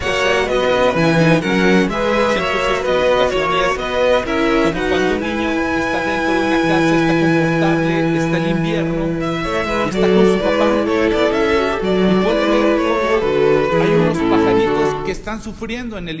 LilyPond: <<
  \new Staff \with { instrumentName = "violin" } { \time 4/4 \tempo 4 = 127 fis''4 dis''4 gis''4 fis''4 | e''2 dis''4 cis''4 | dis''4 e''4 fis''4 gis''4~ | gis''1~ |
gis''2.~ gis''8 e''8~ | e''4 d''2 cis''8 d''8 | e''4 d''2 cis''4 | b'2 a'2 | }
  \new Staff \with { instrumentName = "violin" } { \time 4/4 cis''4 b'2 ais'4 | b'4 cis''4 b'4 cis''4 | b'4 ais'4 b'2~ | b'1~ |
b'1 | cis''8 b'8 a'4 b'4 a'4~ | a'2 b'4. a'8~ | a'4 gis'4 e'4 fis'4 | }
  \new Staff \with { instrumentName = "viola" } { \time 4/4 fis'2 e'8 dis'8 cis'4 | gis'4 fis'2.~ | fis'4 e'4 fis'4 e'4~ | e'1~ |
e'1~ | e'4 fis'4 e'2~ | e'8 fis'16 g'16 fis'4 e'4. fis'16 g'16 | fis'4 e'8 d'8 cis'4 d'4 | }
  \new Staff \with { instrumentName = "cello" } { \time 4/4 ais4 b4 e4 fis4 | gis4 ais4 b4 ais4 | b4 cis'4 dis'4 e'4~ | e'2 e2~ |
e1 | a8 gis8 fis4 gis4 a8 b8 | cis'4 fis4 gis4 a4 | d4 e4 a,4 d4 | }
>>